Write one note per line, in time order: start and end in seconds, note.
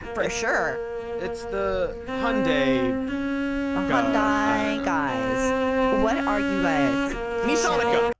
0.03 2.07 A#3
2.07 3.08 C4
3.08 5.08 C#4
5.08 6.09 C4
6.09 7.10 C#4
7.12 8.13 A#3